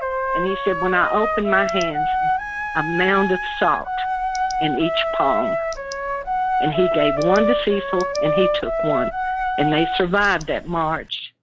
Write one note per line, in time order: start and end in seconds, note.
0.00 0.46 C5
0.46 0.93 C#5
0.93 1.41 D#5
1.43 1.91 E5
1.92 2.37 F#5
2.37 3.81 G#5
3.83 4.78 F#5
4.78 5.74 E5
5.75 6.23 C#5
6.24 6.72 F#5
6.72 7.16 E5
7.16 7.64 D5
7.68 8.13 C#5
8.13 8.61 D5
8.64 9.10 E5
9.10 10.06 F#5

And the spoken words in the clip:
And he said, when I opened my hands, a mound of salt in each palm. And he gave one to Cecil, and he took one. And they survived that march.